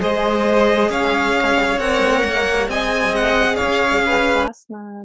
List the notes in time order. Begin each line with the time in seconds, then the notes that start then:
0.00 G#3 G#4 C5 D#5
0.89 C#4 C#5 F5
1.78 C4 A#4 F#5
2.24 A#3
2.68 C4 G#4 D#5 G#5
3.15 F#5
3.56 C#4 C#5 F5
4.06 B4